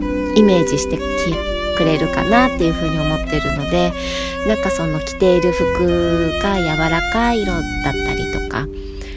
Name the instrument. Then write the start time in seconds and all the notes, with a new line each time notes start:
violin
0.01 B4
0.98 C#5
1.32 D5
1.94 C#5
2.61 D#5
3.26 E5
3.59 D#5
3.91 C#5
5.20 B4
5.88 D#5
6.54 F5
7.19 F#5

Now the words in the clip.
イメージしてくれるかなっていう風に思ってるのでなんかその着ている服が柔らかい色だったりとか、